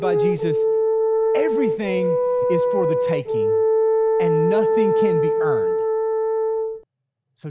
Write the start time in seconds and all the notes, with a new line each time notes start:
0.00 G#4
0.38 A4
1.82 B4
3.25 A4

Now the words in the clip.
by Jesus, everything is for the taking and nothing can be earned. So